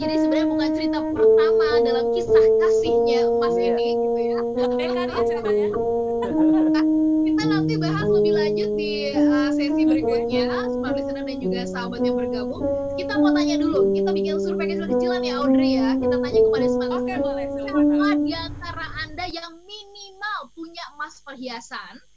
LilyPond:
\new Staff \with { instrumentName = "tuba" } { \time 4/4 \tempo 4 = 105 dis'2 a4 ais4 | a4 ais2. | b4 ais8 gis8 ais4 dis'4~ | dis'4 dis4 gis2 |
d'4 dis'8 ais8 b4 cis'4 | fis4 b4 cis'4 d'4 | g2 b4 c'4 | b8 a8 b4 cis'4 d'4 | }